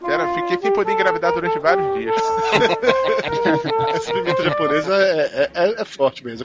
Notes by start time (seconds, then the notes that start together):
0.01 F4
0.60 G4
0.83 A4
1.21 A#4
1.42 A4
1.64 G4
2.04 A4
2.84 C5
3.25 A#4
3.65 A4
4.05 A#4
4.26 C5
4.47 D5